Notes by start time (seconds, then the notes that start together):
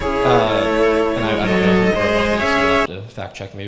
0.00 C#4 E4 G#4 C#5
0.23 B3
0.46 A3 A4
1.18 G#3 C#5
1.42 F#3 A4 D#5
1.94 G#3 G#4 C5
2.38 C#4 C#5 E5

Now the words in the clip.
Uh, and I, I don't know who wrote all these, you'll have to fact check me,